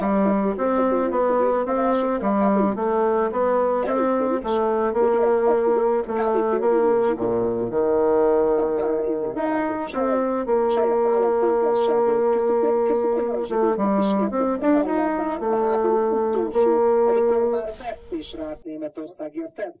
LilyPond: \new Staff \with { instrumentName = "bassoon" } { \time 4/4 \tempo 4 = 109 g4 c'4 b4 c'4 | g4 a4 b4 c'4 | a4 ais2 a4 | ais4 ais,4 dis2~ |
dis4 dis'4 c'4 ais4~ | ais1~ | ais8 a8 g4 c'8 d'8 dis'4 | a2 ais2 | }